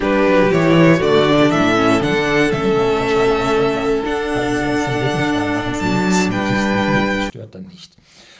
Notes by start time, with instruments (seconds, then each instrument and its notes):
0.00 cello G3, viola D4, violin G4 B4
0.27 cello F#3
0.51 cello E3, viola E4, violin C#5
0.97 cello D3, viola A3, violin F#4 D5
1.27 viola D4
1.40 violin G4
1.50 cello A2, violin A4 E5
1.75 viola C#4
2.01 cello D3, viola D4, violin F#5
2.51 cello A3, viola C#4, violin E5
4.04 viola D4, cello D4, violin F#5
5.79 cello F#3, violin A5
6.31 cello G3, violin B4 G5